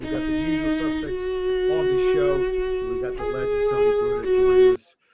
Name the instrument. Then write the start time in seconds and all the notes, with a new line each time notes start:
viola
0.02 D#4
1.05 F#4
3.18 G#4
4.23 F#4